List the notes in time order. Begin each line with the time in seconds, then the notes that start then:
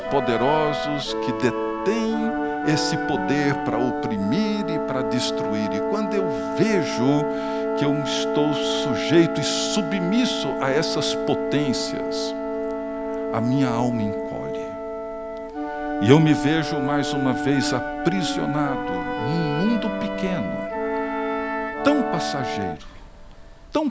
0.00 G#3 B3 B4 E5
1.05 A3 E4 A4 C#5
2.06 D3 D4 F#5
2.60 E3
3.11 F#3
3.64 D3
4.14 A3 C#4 E5
15.51 D4 F#5
16.55 D3
17.60 D4
18.12 C#4
18.63 B3 B4
19.16 A3
19.64 G3 E5
20.70 A3 C#4 A4
21.71 D3 A3 F#5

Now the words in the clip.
poderosos que detêm esse poder para oprimir e para destruir. E quando eu vejo que eu estou sujeito e submisso a essas potências, a minha alma encolhe. E eu me vejo mais uma vez aprisionado num mundo pequeno, tão passageiro, tão